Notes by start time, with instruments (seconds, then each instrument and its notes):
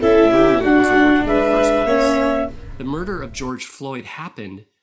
0.00 tuba C#4, viola E4, violin A4, clarinet E5
0.31 violin G4
0.60 tuba D4, viola D4, violin F#4, clarinet F#5
1.24 tuba G#3, violin B4, clarinet E5
1.84 tuba A#3, viola C#4, violin C#5